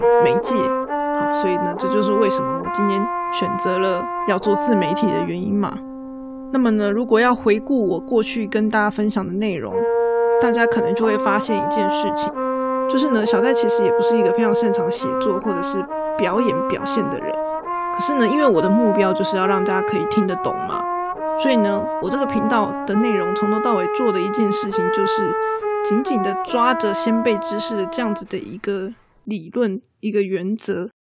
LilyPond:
\new Staff \with { instrumentName = "trombone" } { \time 4/4 \tempo 4 = 68 ais8 c'8 d'4 c'4 f'4~ | f'4 d'4 c'2~ | c'2. ais4~ | ais8 c'8 d'4 c'4 ais4~ |
ais4 c'8 cis'8 dis'8 c'8 cis'8 dis'8 | f'4 dis'4 gis'4 fis'8 f'8 | dis'4 cis'4 gis'2 | a'4 gis'8 fis'8 e'2 | }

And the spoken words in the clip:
媒介，好，所以呢，这就是为什么我今天选择了要做自媒体的原因嘛。那么呢，如果要回顾我过去跟大家分享的内容，大家可能就会发现一件事情，就是呢，小戴其实也不是一个非常擅长写作或者是。表演表现的人，可是呢，因为我的目标就是要让大家可以听得懂嘛，所以呢，我这个频道的内容从头到尾做的一件事情，就是紧紧的抓着先辈知识的这样子的一个理论、一个原则